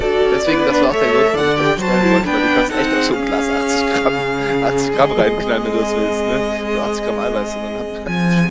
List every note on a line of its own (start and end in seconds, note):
0.00 0.21 D4
0.00 0.45 F#4
0.00 0.43 A4
0.00 0.88 D5
0.23 0.44 C#4
0.44 0.89 B3
0.44 0.68 E4
0.44 0.89 B4
0.68 0.91 D4
0.89 1.34 A3
0.89 1.56 A4
0.89 1.33 C#5
0.89 1.37 E5
1.33 1.77 D3
1.33 1.77 D5
1.33 1.56 F#5
1.56 1.78 G4
1.56 1.79 G5
1.77 2.21 F#3
1.77 2.02 F#4
1.77 2.23 C5
1.77 2.25 A5
2.02 2.23 E4
2.23 2.71 B3
2.23 2.67 D4
2.23 2.69 B4
2.23 2.69 G5
2.67 3.14 C4
2.67 3.12 D#4
2.67 2.89 A4
2.67 3.11 F#5
2.89 8.49 G#4
3.11 4.03 C#4
3.11 4.92 C#4
3.11 4.90 F5
4.04 4.93 C#3
4.92 8.06 G#3
4.92 8.49 C4
4.92 8.06 D#5
8.06 8.49 F3
8.06 8.49 G#5